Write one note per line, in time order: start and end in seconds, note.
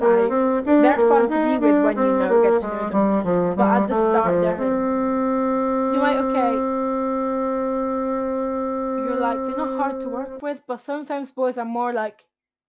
0.00 0.29 A#3
0.29 0.61 C4
0.65 0.95 D4
0.95 1.28 A#3
1.29 1.59 D#4
1.59 1.92 D4
1.95 2.28 C4
2.28 2.61 A#3
2.61 2.91 G#3
2.91 3.23 G3
3.23 3.55 F3
3.55 3.88 G3
3.89 4.22 A3
4.23 4.56 F3
4.57 10.40 C4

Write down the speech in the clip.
I they're fun to be with when you know get to know them, but at the start they're you might okay. You're like they're not hard to work with, but sometimes boys are more like